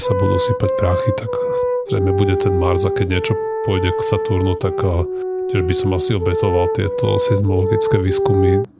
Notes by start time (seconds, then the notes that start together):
0.01 B4
0.60 C5
1.24 B4
1.86 G4
3.09 A4
4.61 G4
4.95 F#4
6.18 A4
6.80 B4
7.44 A4
8.05 G4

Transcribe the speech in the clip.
sa budú sypať prachy, tak zrejme bude ten Mars a keď niečo pôjde k Saturnu, tak tiež by som asi obetoval tieto seismologické výskumy